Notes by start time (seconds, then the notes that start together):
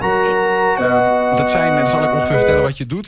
0.00 F#3 F#4 A#4 A#5
0.76 B3 D#5 F#5
2.31 G#3 B4